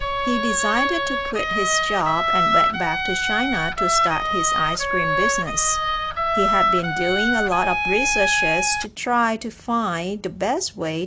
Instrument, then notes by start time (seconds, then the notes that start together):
oboe
0.00 C#5
1.34 D#5
2.05 E5
2.73 F#5
3.76 E5
4.09 D#5
4.78 C#5
5.45 D#5
6.15 E5
6.82 F#5
7.51 G#5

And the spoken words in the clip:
He decided to quit his job and went back to China to start his ice cream business. He had been doing a lot of researches to try to find the best way